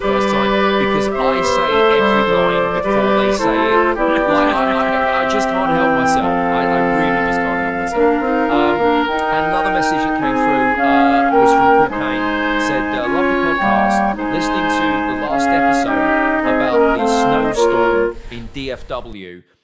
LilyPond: <<
  \new Staff \with { instrumentName = "flute" } { \time 4/4 \tempo 4 = 106 d''2 e''2 | d''2 c''4 d''4 | e''2 g''4 f''4~ | f''1 |
g''2 gis''4 f''4 | g''4 gis''2. | g''4 gis''2 f''4 | dis''2 f''8. dis''16 cis''4 | }
  \new Staff \with { instrumentName = "oboe" } { \time 4/4 b'2 c''2~ | c''4 b'4 a'4 g'4~ | g'2. a'4~ | a'2 ais'2~ |
ais'2 gis'2 | ais'4 c''2 cis''4~ | cis''4 c''2 gis'4 | g'4 gis'8 ais'8 c''4 ais'4 | }
  \new Staff \with { instrumentName = "clarinet" } { \time 4/4 g'2. a'4~ | a'4 g'4 e'8 f'8 e'8 d'8 | c'1~ | c'2 d'8 dis'8 f'8 d'8 |
dis'2. cis'4~ | cis'4 dis'2 f'4 | ais4 dis'2 cis'4 | dis'4. cis'8 c'4 f'4 | }
  \new Staff \with { instrumentName = "bassoon" } { \time 4/4 g2 c'8 b8 a8 g8 | f4 g4 a4 b4 | c'2 e4 f4~ | f2 ais8 c'8 d'8 ais8 |
dis'2 c'4 cis'4 | ais4 gis2 cis'4 | g4 gis2 cis'4~ | cis'4 c'8 ais8 a4 ais4 | }
>>